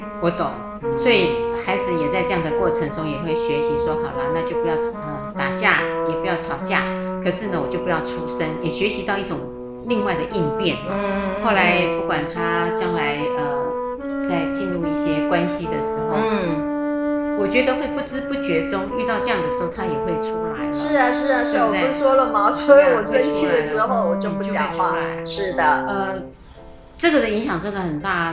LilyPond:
\new Staff \with { instrumentName = "bassoon" } { \time 4/4 \tempo 4 = 73 gis4 ais4 b4 ais8 gis8 | ais4 b8 ais8 gis8 fis8 e4 | fis4 b,2. | b8 a8 gis4 e4 a4 |
b4 cis'4 d'4 a4 | d'2 cis'4 b4 | a4 d'2. | d4 g4 e4 c4 | }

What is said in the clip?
我懂，所以孩子也在这样的过程中也会学习说，好了，那就不要呃打架，也不要吵架，可是呢，我就不要出声，也学习到一种另外的应变嘛。嗯。后来不管他将来呃在进入一些关系的时候，嗯。我觉得会不知不觉中遇到这样的时候，他也会出来了。是啊，是啊，是啊，我不是说了吗？所以我生气的时候，我就不讲话。是的，呃，这个的影响真的很大。